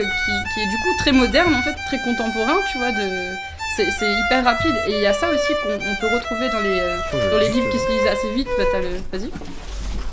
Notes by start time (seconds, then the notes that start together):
0.00 F#5
0.44 A5
1.12 G5
1.31 F#5
1.76 G5
3.58 A5
3.77 G5
3.98 F5
4.44 E5
4.90 D5
5.79 G5
6.00 F5
6.24 E5
7.11 D5
7.53 C5
8.45 B4